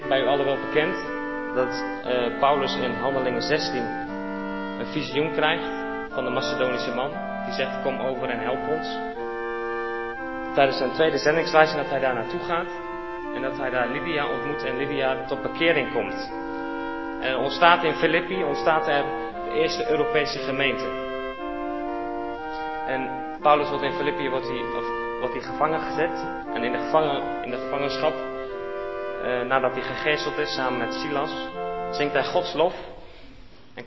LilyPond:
<<
  \new Staff \with { instrumentName = "flute" } { \time 4/4 \tempo 4 = 59 d''2 e''4 f''8 g''8 | e''2 d''4 e''4 | f''4 g''2 a''4~ | a''2 g''2~ |
g''4 gis''4 g''4 f''4 | e''4 f''4 g''4 a''4 | ais''4 g''4 f''4 e''4 | d''4 g''2 f''4 | }
  \new Staff \with { instrumentName = "oboe" } { \time 4/4 a'4. g'8 a'2 | ais'4 a'8 g'8 f'4 g'4 | a'4 d''4 c''2~ | c''4 d''2 c''4 |
ais'4 c''4 cis''4 c''8 d''8 | c''4. ais'4. c''4 | d''4 c''8 ais'8 a'8 b'8 c''4 | b'4 c''2. | }
  \new Staff \with { instrumentName = "clarinet" } { \time 4/4 fis'8 e'8 d'4 cis'4 d'4~ | d'4 cis'4 a4 ais4 | c'4 f'4 e'4 f'4~ | f'2. dis'8 d'8 |
e'4. f'4 e'8 f'8 ais'8 | g'4 f'4 dis'4 f'4~ | f'4 e'4 f'4 g'4~ | g'4. f'8 e'4 a'4 | }
  \new Staff \with { instrumentName = "bassoon" } { \time 4/4 d'8 cis'8 b4 a8 g8 f4 | g4 a4 d4 g4 | a4 ais4 c'4 f4 | f'8 e'8 d'8 c'8 ais4 c'4 |
cis'4 c'4 ais4 gis8 ais8 | c'4 d'4 dis'4 gis8 f8 | ais4 c'4 d'4 c'4 | f'4 e'4 c'4 f4 | }
>>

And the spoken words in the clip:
ik bij u allen wel bekend. Dat uh, Paulus in Handelingen 16 een visioen krijgt van de Macedonische man. Die zegt: Kom over en help ons. Tijdens zijn tweede zendingsreis en dat hij daar naartoe gaat. En dat hij daar Lydia ontmoet en Lydia tot bekering komt. En er ontstaat in Filippi ontstaat er de eerste Europese gemeente. En Paulus wordt in Filippi wordt hij, of, hij gevangen gezet. En in de, gevangen, in de gevangenschap, eh, nadat hij gegezeld is samen met Silas, zingt hij Gods lof. En